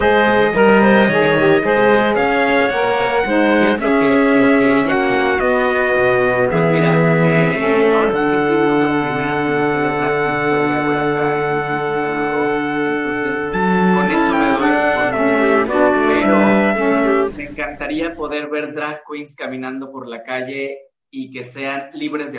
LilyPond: <<
  \new Staff \with { instrumentName = "trumpet" } { \time 4/4 \tempo 4 = 111 dis''1 | f''4 fis''2 e''4~ | e''4 fis''4 dis''2 | e''2. fis''4~ |
fis''1~ | fis''1~ | fis''4 a''4. g''8 fis''4 | e''4 d''4 e''2 | }
  \new Staff \with { instrumentName = "clarinet" } { \time 4/4 c''4 ais'8 c''8 cis''4 c''4 | cis''2 c''4 gis'4~ | gis'4 fis'2. | gis'2 a'2~ |
a'1~ | a'1~ | a'1~ | a'8 g'8 fis'4 b'4 a'8 g'8 | }
  \new Staff \with { instrumentName = "saxophone" } { \time 4/4 gis'4 ais'4 gis'8 g'8 gis'4~ | gis'4 ais'4 dis'4 cis'4~ | cis'2 b2~ | b2 cis'4 d'4~ |
d'1~ | d'1~ | d'2 e'4 d'4 | cis'4 d'2 cis'4 | }
  \new Staff \with { instrumentName = "cello" } { \time 4/4 gis4 g4 dis4 gis4 | cis'4 ais4 gis4 cis'4~ | cis'4 ais4 b4 b,4 | e2 a4 d4~ |
d1~ | d1~ | d4 fis4 cis'4 d'4 | a4 b8 a8 g4 a4 | }
>>